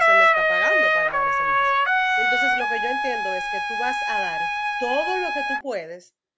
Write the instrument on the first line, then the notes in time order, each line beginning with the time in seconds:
trumpet
0.00 E5
0.34 D#5
1.12 C#5
1.86 F#5
2.59 G#5